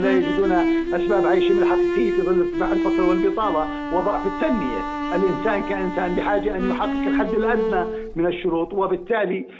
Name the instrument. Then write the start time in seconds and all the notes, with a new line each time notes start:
viola
0.00 C4
0.21 D4
0.43 E4
0.85 F4
2.52 E4
3.42 D4
6.58 B3
6.82 C#4
7.25 A3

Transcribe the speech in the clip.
لا يجدون أسباب عيشهم الحقيقيه في ظل ارتفاع الفقر والبطالة وضعف التنمية، الإنسان كإنسان بحاجة أن يحقق الحد الأدنى من الشروط وبالتالي